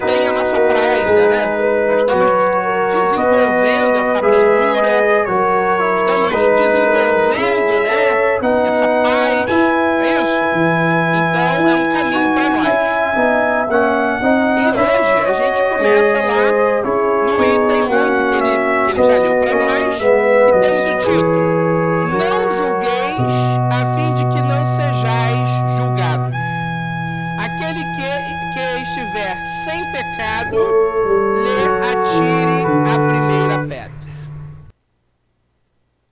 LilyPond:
<<
  \new Staff \with { instrumentName = "trumpet" } { \time 4/4 \tempo 4 = 57 b'2 cis''4 dis''4 | e''8 dis''8 cis''4 b'4 e''4 | fis''4 gis''2.~ | gis''4 fis''4 e''8 dis''4. |
cis''4 fis''8 e''8 dis''4 e''8 dis''8 | cis''2 dis''2~ | dis''4 gis''2.~ | gis''4 cis''2 b'4 | }
  \new Staff \with { instrumentName = "horn" } { \time 4/4 fis'4 gis'8 b'4 ais'8 b'4~ | b'4 ais'4 b'8 ais'8 gis'8 cis''8 | b'1 | e''4. dis''8 cis''4. c''8 |
gis'4 fis'2 b'4~ | b'4 ais'4 b'2~ | b'1~ | b'4 a'2. | }
  \new Staff \with { instrumentName = "trombone" } { \time 4/4 dis'2 fis'2 | gis'4 fis'8 e'8 dis'4 e'8 a'8 | dis'4 e'2~ e'8 fis'8 | e'8 dis'8 cis'8 dis'8 e'8 fis'8 gis'4 |
e'8 dis'8 cis'4 b8 cis'8 b4 | gis'4 fis'2.~ | fis'4 e'2.~ | e'2 fis'2 | }
  \new Staff \with { instrumentName = "tuba" } { \time 4/4 b8 ais8 gis4 fis4 b4 | gis4 fis4 gis4 cis'4 | b4 e'4 e4 e'8 dis'8 | cis'8 b8 ais8 c'8 cis'4 gis4 |
cis'8 b8 ais4 b8 ais8 gis8 fis8 | e4 fis4 b,2~ | b,4 e2.~ | e4 a8 g8 fis8 e8 d4 | }
>>